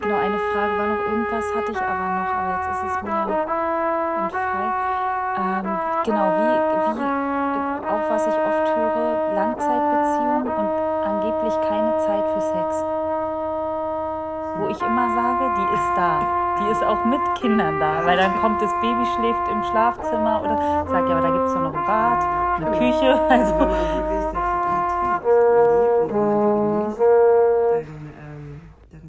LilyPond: \new Staff \with { instrumentName = "trombone" } { \time 4/4 \tempo 4 = 69 gis'2 fis'4. e'16 dis'16 | e'4 fis'4. e'8 dis'4 | cis'4 dis'2 d'4 | dis'1~ |
dis'4 f'2. | g'4 f'2 dis'8 d'8 | c'4 f'4 dis'2 | f'4 ais4 gis4 ais4 | }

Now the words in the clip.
genau, eine Frage war noch, irgendwas hatte ich aber noch, aber jetzt ist es mir entfallen. Ähm, genau, wie, wie, auch was ich oft höre, Langzeitbeziehungen und angeblich keine Zeit für Sex wo ich immer sage, die ist da. Die ist auch mit Kindern da, ja. weil dann kommt das Baby, schläft im Schlafzimmer oder ich sage, ja, aber da gibt es doch noch ein Bad, ja, eine genau. Küche. Also, also wenn man wirklich Sexualität lebt und wenn man die genießt, dann, ähm, dann